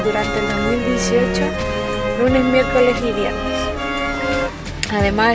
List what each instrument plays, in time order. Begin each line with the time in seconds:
0.00 cello C#3, viola G#4, violin C#5 F5
0.77 cello F#3, viola A#4, violin D#5
1.52 cello G#3, viola G#4, violin C5
2.27 cello C#4, violin C#5 F5
3.00 cello C4, violin D#5
3.75 cello C#4, violin C#5 F5
4.16 violin C5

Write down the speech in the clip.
durante el 2018, lunes, miércoles y viernes. Además